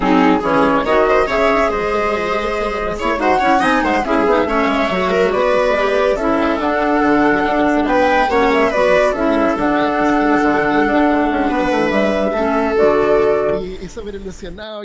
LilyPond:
<<
  \new Staff \with { instrumentName = "flute" } { \time 4/4 \tempo 4 = 141 gis'4 cis''4 dis''4 e''4 | dis''2. cis''8 fis''8~ | fis''8 gis''8 fis''8 e''2~ e''8~ | e''8 d''2 e''4 fis''8~ |
fis''2~ fis''8 g''4 fis''8 | e''8 d''4 e''4 fis''4.~ | fis''1 | e''2 d''2 | }
  \new Staff \with { instrumentName = "viola" } { \time 4/4 dis'4 gis'4 cis''8 c''8 cis''4 | c''2. cis''8 c''8 | cis''8 dis''8 c''8 gis'4 cis''4. | ais'8 b'2 a'4.~ |
a'2~ a'8 b'4 cis''8~ | cis''8 b'4 a'2~ a'8~ | a'2. b'4~ | b'4 a'2. | }
  \new Staff \with { instrumentName = "clarinet" } { \time 4/4 c'4 cis'4 fis'4 gis'4~ | gis'2.~ gis'8 fis'8 | e'8 dis'4 e'8 dis'8 cis'4 fis'8~ | fis'4. g'4 e'4 d'8~ |
d'2.~ d'8 cis'8~ | cis'8 fis'4 e'4 d'4.~ | d'1~ | d'4 cis'4 fis'2 | }
  \new Staff \with { instrumentName = "bassoon" } { \time 4/4 fis4 e4 dis4 cis4 | gis2. e'8 dis'8 | cis'8 c'8 gis8 cis'8 b8 a8 gis8 fis8~ | fis8 b2 cis'4 d'8~ |
d'8 d4 d'4 b4 ais8~ | ais8 b4 cis'4 d'4.~ | d'8 d4 d'4 cis'8 b8 a8 | g4 a4 d2 | }
>>